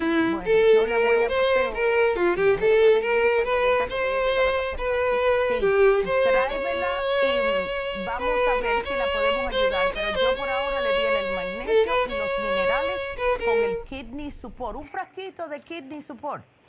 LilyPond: \new Staff \with { instrumentName = "violin" } { \time 4/4 \tempo 4 = 139 e'4 a'4 ais'4 c''4 | ais'4 f'8 g'8 a'4 ais'4 | b'4 c''2 b'4~ | b'4 g'4 c''4 cis''4~ |
cis''2. b'4 | ais'8 cis''4. c''8 cis''8 dis''8 c''8 | cis''2. a'8 b'8 | cis''2~ cis''8 b'8 ais'4 | }